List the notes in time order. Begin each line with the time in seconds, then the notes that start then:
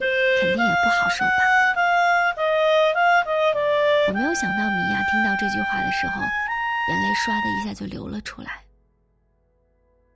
0.00 C5
0.57 F5
1.18 F#5
1.75 F5
2.36 D#5
2.94 F5
3.25 D#5
3.53 D5
4.13 G5
6.19 G#5
6.47 A#5